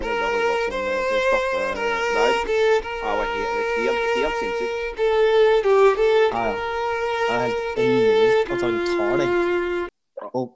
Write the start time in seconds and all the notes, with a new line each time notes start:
0.02 A#4
0.70 C5
1.75 A#4
2.46 A4
2.82 A#4
4.97 A4
5.63 G4
5.96 A4
6.35 A#4
7.75 A4
8.47 F4